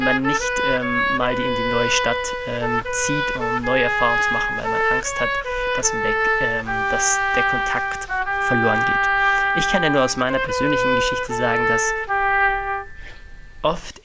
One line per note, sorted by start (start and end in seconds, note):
0.00 0.19 G#4
0.23 0.39 A4
0.39 0.80 B4
0.81 1.20 C#5
1.20 2.61 B4
2.61 2.81 A4
2.84 3.39 B4
3.39 3.59 A4
3.62 4.63 G#4
4.63 5.03 A4
5.03 5.44 C#5
5.44 5.82 B4
5.82 6.62 A4
6.66 8.07 G4
8.08 8.25 F#4
8.25 10.26 G4
10.28 10.47 C5
10.47 11.28 B4
11.28 12.07 A4
12.07 12.88 G4